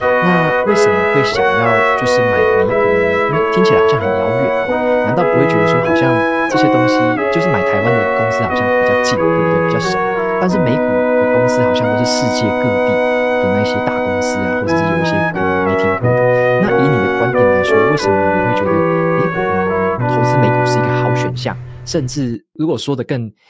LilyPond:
<<
  \new Staff \with { instrumentName = "trumpet" } { \time 4/4 \tempo 4 = 90 dis''4 e''4 fis''8 e''8 dis''4 | e''4 cis''4 fis''4.~ fis''16 e''16~ | e''8. gis''4 fis''4 e''4~ e''16~ | e''8. dis''4 cis''2 b'16~ |
b'4.~ b'16 fis''2~ fis''16~ | fis''2 gis''4 fis''8 e''8 | dis''4 fis''4 d''4 b'4 | cis''2 b'2 | }
  \new Staff \with { instrumentName = "horn" } { \time 4/4 b'2 cis''4 b'4~ | b'4 a'4 cis''4 b'4~ | b'4.~ b'16 c''4 cis''4~ cis''16~ | cis''8. b'2 ais'4 b'16~ |
b'1~ | b'2. ais'4 | fis'2. b'4~ | b'4 ais'4 fis'2 | }
  \new Staff \with { instrumentName = "trombone" } { \time 4/4 fis'4 gis'4 fis'2 | e'2. dis'8. gis'16~ | gis'8. e'4 fis'4 gis'4 fis'16~ | fis'4.~ fis'16 gis'4 fis'8 e'8 dis'16~ |
dis'1~ | dis'2 e'8 dis'8 cis'4 | b4 cis'4 b8 cis'8 d'4 | g'4 fis'8 e'8 d'2 | }
  \new Staff \with { instrumentName = "tuba" } { \time 4/4 b4 gis4 ais4 b8 a8 | gis4 a4 ais4 b4 | e8. e'4 dis'4 cis'4 ais16~ | ais8. b4 e4 fis4 b16~ |
b1~ | b2 e4 fis4 | b,4 ais4 b8 a8 g8 fis8 | e4 fis4 b,2 | }
>>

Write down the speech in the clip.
那为什么会想要就是买美股呢？因为听起来好像很遥远呢。难道不会觉得说，好像这些东西就是买台湾的公司好像比较近，对不对？比较熟。但是美股的公司好像都是世界各地的那些大公司啊，或者是有一些。可能我们没听过的。那以你的观点来说，为什么你会觉得，诶，我们投资美股是一个好选项？甚至如果说的更